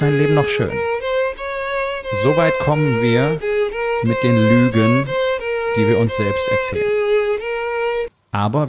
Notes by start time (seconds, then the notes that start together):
0.00 G#4
0.69 A#4
1.00 C5
1.37 C#5
2.03 C5
2.70 A#4
3.40 G#4
3.71 A#4
4.05 C5
4.71 C#5
5.06 C5
5.39 A#4
6.08 C5
6.73 G#4
7.39 A#4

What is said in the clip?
dein Leben noch schön. Soweit kommen wir mit den Lügen, die wir uns selbst erzählen. Aber